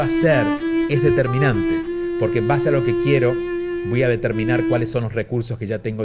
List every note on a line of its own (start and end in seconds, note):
0.00 0.28 E4
0.28 0.59 D4
0.60 0.91 E4
0.91 1.22 F4
1.25 1.53 G4
1.53 1.84 E4
1.84 4.31 F4
4.32 4.94 E4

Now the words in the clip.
hacer es determinante, porque en base a lo que quiero voy a determinar cuáles son los recursos que ya tengo